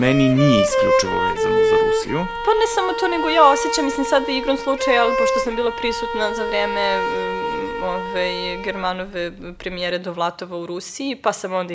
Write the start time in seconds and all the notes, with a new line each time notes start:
0.00 D#5
0.37 D5
0.70 C5
1.04 A#4
1.35 A4
2.07 A#4
4.78 C5
5.49 A#4